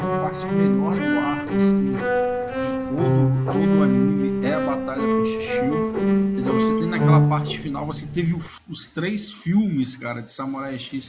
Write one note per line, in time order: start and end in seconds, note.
0.00 0.46 F#3
0.46 0.96 G3
0.98 1.47 D4
1.49 1.98 G3
2.00 2.49 B3
2.49 2.98 C4
2.98 3.48 C3
3.51 4.48 G3
4.48 4.97 C4
4.97 5.46 A3
5.46 5.70 B3
5.70 5.94 A3
5.97 6.46 G3
6.48 6.98 A3
6.98 7.48 D3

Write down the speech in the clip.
parte melhor do arco, assim, de todo, todo o anime é a batalha com Shishio. Entendeu? Você tem naquela parte final, você teve o- os três filmes, cara, de Samurai X